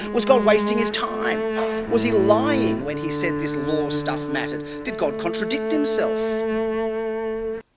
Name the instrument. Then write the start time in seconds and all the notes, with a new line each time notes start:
cello
0.00 G#3
0.92 A3
1.85 A2
2.79 D3
4.85 A3